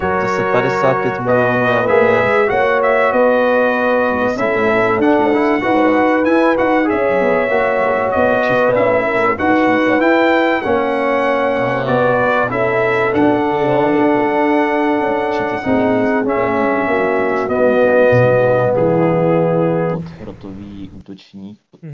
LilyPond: <<
  \new Staff \with { instrumentName = "trumpet" } { \time 4/4 \tempo 4 = 96 cis''2 dis''4 e''4 | fis''8 e''8 dis''2 e''4 | fis''2 gis''8 fis''8 e''4~ | e''4 dis''4 e''4 fis''4 |
g''4 fis''2 d''4 | e''4 fis''2.~ | fis''2 e''2 | dis''2 gis'2 | }
  \new Staff \with { instrumentName = "horn" } { \time 4/4 ais'2 b'2 | cis''4 b'2 a'4~ | a'4 b'2 cis''4~ | cis''4. b'4 ais'8 b'4~ |
b'4 cis''2 b'4 | a'1~ | a'4 gis'2 fis'4~ | fis'2 e'2 | }
  \new Staff \with { instrumentName = "trombone" } { \time 4/4 fis'2. gis'4 | fis'2. e'4 | d'8 e'8 fis'4 e'8 fis'8 gis'4 | fis'2 e'4 fis'4 |
e'4 cis'2 fis'4 | e'4 d'2.~ | d'4 dis'4 cis'2 | b1 | }
  \new Staff \with { instrumentName = "tuba" } { \time 4/4 fis2 b4 ais8 gis8 | ais4 b2 cis'4 | d'4 dis'4 e'8 dis'8 cis'8 b8 | ais4 b4 cis'4 dis'4 |
e'4 ais2 b4 | cis'4 d'2. | cis'4 c'4 cis'4 ais4 | b4 b,4 e2 | }
>>